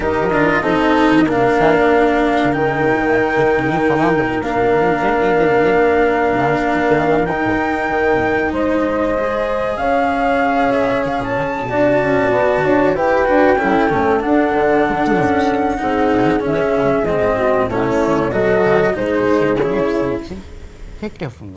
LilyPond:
<<
  \new Staff \with { instrumentName = "flute" } { \time 4/4 \tempo 4 = 95 dis''2 f''2 | g''2. f''4~ | f''2.~ f''8 g''8~ | g''4. dis''2 f''8~ |
f''4 e''8 f''16 a''2~ a''16~ | a''8 g''2 fis''4.~ | fis''2 e''4 dis''4 | cis''4 dis''4 c''4 cis''4 | }
  \new Staff \with { instrumentName = "horn" } { \time 4/4 ais'4 a'4 ais'2~ | ais'1~ | ais'1~ | ais'4. c''2 cis''8~ |
cis''2~ cis''8 d''4. | cis''8 b'4 a'2~ a'8~ | a'4 gis'2~ gis'8 fis'8 | e'4 a'4 gis'2 | }
  \new Staff \with { instrumentName = "cello" } { \time 4/4 g'8 f'8 dis'4 d'2 | dis'2. d'4~ | d'2.~ d'8 dis'8~ | dis'2~ dis'8 gis'4.~ |
gis'2~ gis'8 fis'4.~ | fis'8 g'8 fis'8 e'8 cis'8 d'4.~ | d'4 dis'4 cis'4 c'4 | cis'4 fis'4 dis'4 e'4 | }
  \new Staff \with { instrumentName = "bassoon" } { \time 4/4 dis'8 d'8 c'4 ais2 | dis2. ais4~ | ais2.~ ais8 dis'8~ | dis'8 dis4 gis2 cis'8~ |
cis'2~ cis'8 d'8 cis'8 b8 | d'8 e'8 d'8 cis'8 a8 d'8 d4 | cis'4 c'4 cis'4 gis4 | a4 fis4 gis4 cis4 | }
>>